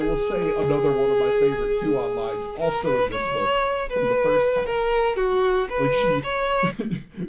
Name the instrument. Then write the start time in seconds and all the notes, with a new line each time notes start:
violin
0.00 G#4
2.61 A#4
2.84 B4
3.11 C#5
3.89 B4
4.66 A#4
5.16 F#4
5.69 B4
6.23 C#5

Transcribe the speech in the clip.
will say another one of my favorite Tuon lines, also in this book, from the first half. Like she